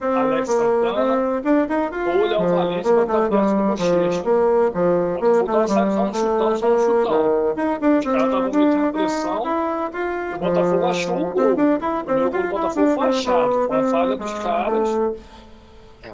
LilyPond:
\new Staff \with { instrumentName = "bassoon" } { \time 4/4 \tempo 4 = 127 c'4 ais4 c'4 d'8 dis'8 | f'4 f4 ais8 a8 g4 | f4 ais4 f4 ais8 a8 | g4 a4 ais4 dis4 |
dis'8 d'8 c'4 d'4 dis'4 | e'4 f'4 f2 | c'8 d'8 e'8 c'8 f'8 e'8 d'8 c'8 | b4 c'4 gis4 a4 | }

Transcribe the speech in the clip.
Alex Santana ou o Léo Valência para ficar perto do Bochecha. O Botafogo estava saindo só no chutão, só no chutão. Os caras estavam metendo pressão e o Botafogo achou o gol. O primeiro gol do Botafogo foi achado, foi uma falha dos caras. É,